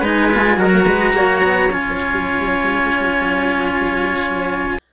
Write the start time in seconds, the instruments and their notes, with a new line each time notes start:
0.00 cello G#3 D#4, trumpet B4
0.06 clarinet G#5
0.31 cello F4
0.56 cello F#3 F#4, trumpet A#4, clarinet A#5
0.85 cello G#3, trumpet B4
1.13 cello A#3, trumpet C#5
1.43 cello B3
1.70 cello C#4 F4, clarinet G#5